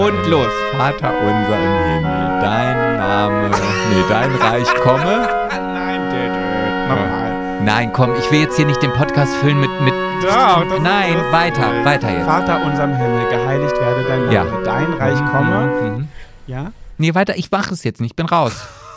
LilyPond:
<<
  \new Staff \with { instrumentName = "flute" } { \time 4/4 \tempo 4 = 120 dis''2 fis''4 gis''4 | fis''4 e''4 dis''4 cis''4~ | cis''4 dis''4 f''4 fis''4~ | fis''1~ |
fis''4 gis''2 ais''4~ | ais''2 gis''2 | fis''2. d''4 | cis''2 b'2 | }
  \new Staff \with { instrumentName = "oboe" } { \time 4/4 c''2 b'2~ | b'8 ais'8 gis'4 fis'8 gis'8 ais'4~ | ais'4 b'2 ais'4~ | ais'1 |
cis''4 dis''4 cis''2~ | cis''2 dis''4 cis''8 gis'8 | ais'2 cis''4 b'4~ | b'4 ais'4 fis'2 | }
  \new Staff \with { instrumentName = "clarinet" } { \time 4/4 gis'2 dis'4 e'8 dis'8 | cis'4 b8 cis'8 dis'8 e'8 fis'4~ | fis'2 gis'4 cis'4~ | cis'1 |
fis'2 f'4 fis'4~ | fis'2. f'4 | cis'2 fis'2 | g'4 fis'8 e'8 d'2 | }
  \new Staff \with { instrumentName = "bassoon" } { \time 4/4 gis2 b4 e4 | fis4 gis8 ais8 b4 fis4~ | fis4 b4 gis4 fis4~ | fis1 |
ais4 b4 cis'4 fis4~ | fis2 b4 cis'4 | fis2 ais4 b4 | e4 fis4 b2 | }
>>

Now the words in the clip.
Und im, los. Vater unser im Himmel, dein Name, nee, dein Reich komme. Ah, nein, dö, dö. nochmal. Nein, komm, ich will jetzt hier nicht den Podcast füllen mit, mit. Doch, das ist Nein, lustig. weiter, weiter jetzt. Vater unserem Himmel, geheiligt werde dein Ja. Name, dein Reich komme. Mhm, mhm. Ja? Nee, weiter, ich mache es jetzt nicht, ich bin raus.